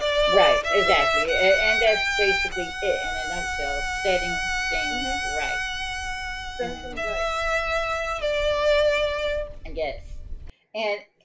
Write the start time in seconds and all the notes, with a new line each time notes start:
0.00 D5
0.63 E5
1.28 F#5
1.86 G5
2.51 F#5
6.96 E5
8.21 D5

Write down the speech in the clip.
Right, exactly, and that's basically it in a nutshell: setting things mm-hmm. right. Setting mm-hmm. things right. Yes, and